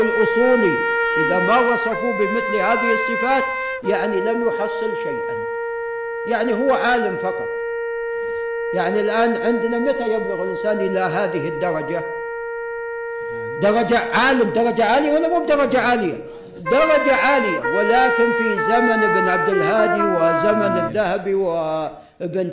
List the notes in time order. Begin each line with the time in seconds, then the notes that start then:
0.00 A#4
1.92 C5
3.83 A#4
16.65 C5
17.62 A#4
18.55 A4
19.50 G4
19.77 F4
19.98 E4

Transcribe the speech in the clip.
الأصولي. إذا ما وصفوا بمثل هذه الصفات يعني لم يحصل شيئا. يعني هو عالم فقط. يعني الآن عندنا متى يبلغ الإنسان إلى هذه الدرجة؟ درجة عالم درجة عالية ولا مو بدرجة عالية؟ درجة عالية ولكن في زمن ابن عبد الهادي وزمن الذهبي وابن